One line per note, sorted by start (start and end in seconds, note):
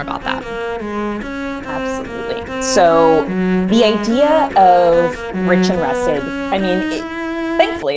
0.00 0.21 C#4
0.21 0.42 C4
0.42 0.80 A#3
0.80 1.21 G#3
1.22 1.63 C#4
1.64 2.05 C4
2.05 2.47 A#3
2.47 2.86 C4
2.86 3.27 C#4
3.27 3.68 F#3
3.71 4.09 G#3
4.09 4.51 C#4
4.53 4.93 A#3
4.93 5.13 B3
5.14 5.33 A#3
5.33 5.74 F#3
5.74 6.15 B3
6.17 6.58 C#4
6.59 6.97 D#4
6.97 7.79 E4